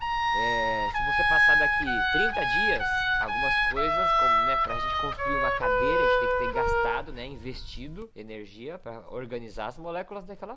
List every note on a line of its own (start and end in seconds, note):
0.00 0.94 A#5
0.94 1.86 G#5
1.86 2.32 F#5
2.32 2.79 G#5
2.79 3.26 F#5
3.27 3.74 G#5
3.75 4.68 E5
4.68 5.15 D#5
5.17 5.60 C#5
5.60 6.53 B4
6.53 7.00 A#4